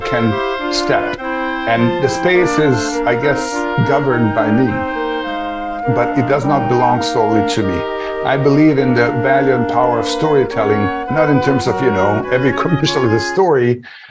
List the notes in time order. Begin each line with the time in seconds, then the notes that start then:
0.00 F4 A4 C5 F5
0.28 E4 G4
0.58 D4 F4
0.91 B4
1.17 C4 E4 C5 G5
1.73 F3 F4 A5
2.02 E4 G5
2.31 A#3 D4 D5 F5
2.62 A3 C5
2.91 A#3 A#4
3.18 C4 D#4
3.50 D4 F4
3.77 A#3 D4
4.08 D#4 G5
4.36 D4
4.65 C4 C5
4.93 A#3
5.23 G#3 F5
5.82 A#3 D4 A#4
6.14 G#3
6.40 G3 D#4 G5
6.67 G#3
6.96 A#3 F5
7.27 D4
7.58 D#3 G4 D#5
8.72 A#3 D4 F5
9.91 B4
10.49 C#4 C#5 F#5
11.06 B3 D#4 B4
11.38 F4
11.64 F#3 F#4 A#4
12.21 C#4 B4 G#5
12.51 C#5
12.68 D#5
12.81 C#3 F4 C#5
13.08 G#4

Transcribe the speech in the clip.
can step. And the space is, I guess, governed by me but it does not belong solely to me. I believe in the value and power of storytelling, not in terms of, you know, every commercial is a story,